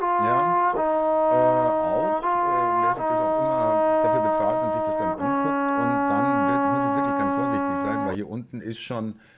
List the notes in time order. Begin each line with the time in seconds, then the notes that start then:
0.00 F4
0.76 D#4
2.22 F4
2.97 D#4
5.17 C#4